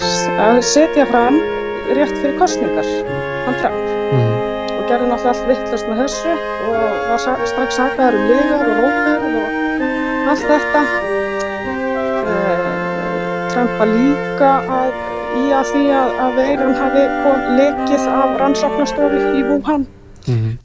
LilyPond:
<<
  \new Staff \with { instrumentName = "clarinet" } { \time 4/4 \tempo 4 = 98 c''4 cis''2. | c''4 cis''4 dis''2~ | dis''2. f''4 | g''4 gis''4 f''4 g''4 |
a''4 ais''2~ ais''16 g''16 e''8 | f''1 | d''2. f''4~ | f''4 dis''4. d''16 c''16 ais'4 | }
  \new Staff \with { instrumentName = "flute" } { \time 4/4 a'4 ais'2. | gis'1~ | gis'2 c''4 cis''4~ | cis''4 c''4 ais'2 |
c''4 d''2 c''4~ | c''1 | ais'2. g'4~ | g'2 a'4 g'4 | }
  \new Staff \with { instrumentName = "cello" } { \time 4/4 f'2. dis'4~ | dis'4 f'4 c'2~ | c'2 gis'2 | ais'4 dis'4 f'4 dis'4~ |
dis'4 f'4 g'2 | a'1 | f'2. d'4~ | d'4 c'4 a4 d'4 | }
  \new Staff \with { instrumentName = "tuba" } { \time 4/4 f4 ais4 gis4 g4 | gis4 cis4 gis2~ | gis2. cis'4 | ais4 c'4 d'4 dis'4 |
c'4 ais4 g4 c'4 | f1 | ais2. b4~ | b4 c'4 fis4 g4 | }
>>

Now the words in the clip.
að setja fram rétt fyrir kostningar hann Trump mm -hmm og gerði náttúrulega allt vittlust með þessu og var strax sagaður um ligar og rópurð og allt þetta. Eh, Trump var líka að, í að því að, að veiran hafi kom, lekið af rannsóknastofi í Wuhan mm -hmm.